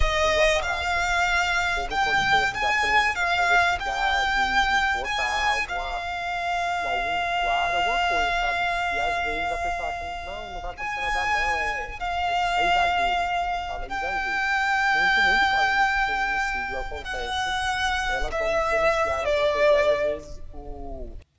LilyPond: \new Staff \with { instrumentName = "violin" } { \time 4/4 \tempo 4 = 95 dis''4 f''2 g''4 | gis''4 f''4 g''2 | gis''4 f''2.~ | f''1~ |
f''4 gis''2 f''4~ | f''2 g''2~ | g''2. fis''4~ | fis''4 e''4. d''4. | }